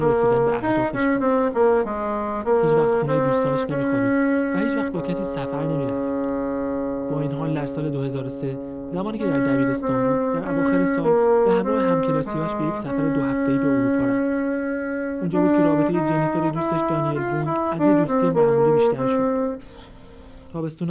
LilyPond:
\new Staff \with { instrumentName = "bassoon" } { \time 4/4 \tempo 4 = 98 ais4 dis'8 cis'8 c'8 ais8 gis4 | ais4 c'4 cis'2 | cis1~ | cis2. cis'4 |
c'4 cis'4 ais4 c'4 | gis4 cis'2.~ | cis'4 d'4 dis'4 e'4 | f'8 e'8 d'8 c'8 ais4 c'4 | }